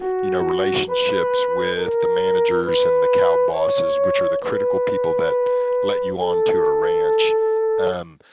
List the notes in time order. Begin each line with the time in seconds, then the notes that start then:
0.00 F#4
0.87 B4
1.76 A#4
2.65 B4
3.53 C#5
4.42 B4
6.18 A4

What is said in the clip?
you know, relationships with the managers and the cow bosses, which are the critical people that let you on to a ranch. Um,